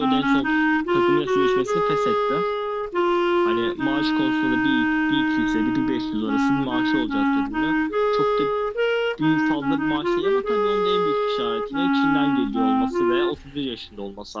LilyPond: \new Staff \with { instrumentName = "clarinet" } { \time 4/4 \tempo 4 = 144 c'8 cis'8 dis'4 f'4 fis'4 | gis'2. f'4~ | f'4 dis'2.~ | dis'2. cis'4 |
dis'4 cis'4 dis'4 gis'4~ | gis'4 ais'4 dis'4 cis'8 dis'8 | f'8 g'8 gis'2. | cis'2 c'4 f'4 | }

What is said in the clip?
o da en son takımıyla sözleşmesini feshetti. Hani maaş konusunda da bir, bir 250 bir 500 arası bir maaşı olacağı söyleniyor. Çok da büyük fazla bir maaş değil ama tabii onun da en büyük işareti yine Çin'den geliyor olması ve 31 yaşında olması